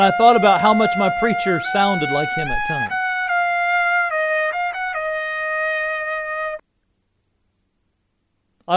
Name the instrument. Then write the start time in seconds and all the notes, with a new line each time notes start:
trumpet
0.00 F5
1.64 F#5
2.47 G#5
2.90 F#5
3.28 F5
4.10 D#5
4.52 F5
4.73 F#5
4.94 D#5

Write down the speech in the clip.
I thought about how much my preacher sounded like him at times. I